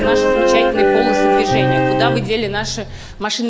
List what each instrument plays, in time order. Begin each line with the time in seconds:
0.00 tuba G#3, cello C4, flute D#4, clarinet C5
0.35 flute F4
0.72 tuba G3, cello D4, flute G4, clarinet B4
1.44 tuba C3, cello D#4, clarinet C5